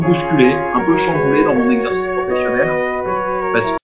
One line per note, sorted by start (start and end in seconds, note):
0.00 0.74 C#4
0.00 0.78 F4
0.00 0.77 G#4
0.00 2.28 C#5
0.74 1.12 F#3
0.74 3.62 F#4
0.74 1.13 A#4
1.13 1.51 G#3
1.13 1.51 B4
1.53 1.88 A#3
1.53 2.67 C#5
1.88 2.26 F#3
2.27 3.03 B3
2.27 3.05 D#5
2.67 3.41 B4
3.05 3.78 F#3
3.05 3.78 C#5
3.41 3.78 A#4
3.62 3.78 E4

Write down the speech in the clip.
bousculé, un peu chamboulé dans mon exercice professionnel parce